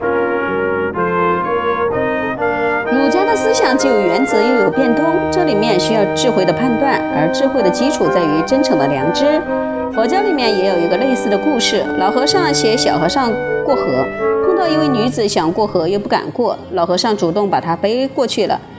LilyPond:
<<
  \new Staff \with { instrumentName = "trumpet" } { \time 4/4 \tempo 4 = 127 ais'2 c''4 cis''4 | dis''4 f''4 g''2 | f''2 g''2~ | g''1~ |
g''1~ | g''4 fis''4 g''2~ | g''4 fis''2.~ | fis''4 e''4. d''4. | }
  \new Staff \with { instrumentName = "horn" } { \time 4/4 f'4 ais'4 a'4 ais'4~ | ais'8. a'16 ais'2 c''4~ | c''4 ais'2.~ | ais'2. c''4 |
d''4 c''8 b'8 c''4 d''4 | c''8 b'8 a'4 b'2~ | b'4 a'2. | b'2 a'2 | }
  \new Staff \with { instrumentName = "trombone" } { \time 4/4 cis'2 f'2 | dis'4 d'4 dis'2~ | dis'4 d'4 dis'2~ | dis'1 |
d'8 dis'8 f'4 dis'4 d'4 | dis'4 d'2.~ | d'1~ | d'2 cis'4 fis'4 | }
  \new Staff \with { instrumentName = "tuba" } { \time 4/4 ais4 fis4 f4 ais4 | c'4 ais4 dis'8 d'8 c'8 ais8 | gis4 ais4 dis2~ | dis2 dis'4 c'4 |
b4 g4 c'4 b4 | c'2 g2~ | g4 d'4 d4 d'8 cis'8 | b8 a8 g4 a4 d4 | }
>>